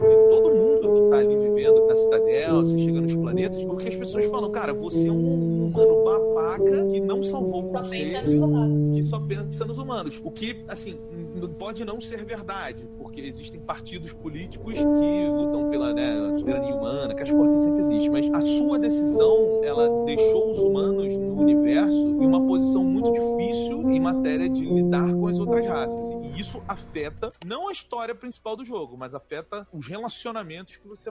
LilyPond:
\new Staff \with { instrumentName = "tuba" } { \time 4/4 \tempo 4 = 73 a4 gis4 a4 e4 | fis4 gis4 e4 a4 | g4 fis4 d4 a4~ | a1~ |
a2 d'2 | cis'4 d'2~ d'16 a8. | ais8 a8 g4 d'4 c'4 | ais4 c'4 f4 ais4 | }